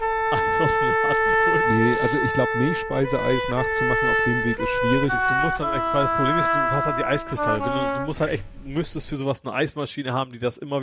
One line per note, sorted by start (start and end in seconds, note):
0.00 3.03 A4
3.03 3.54 B4
3.56 4.57 A4
4.58 5.07 B4
5.07 5.58 F#4
5.60 7.36 E4
7.36 7.57 D4
7.57 8.08 C#4